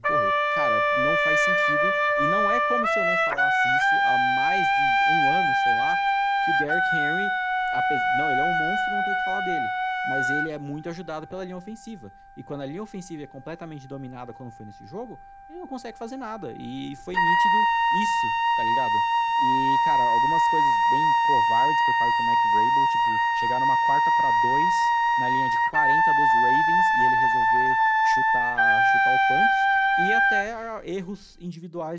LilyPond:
\new Staff \with { instrumentName = "trumpet" } { \time 4/4 \tempo 4 = 63 d''2. e''8 fis''8 | g''2. fis''4~ | fis''2. g''4~ | g''1~ |
g''2 ais''2~ | ais''1~ | ais''2. a''4~ | a''2 g''2 | }